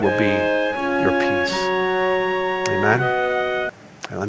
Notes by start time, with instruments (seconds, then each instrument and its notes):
0.00 double bass G#3, horn D#4, clarinet C5, trumpet G#5
0.74 double bass C#4, horn F4, clarinet C#5
1.48 double bass F#3, horn F#4, trumpet A#5
2.97 double bass B3, clarinet D#5, trumpet F#5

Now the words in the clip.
will be your peace. Amen? let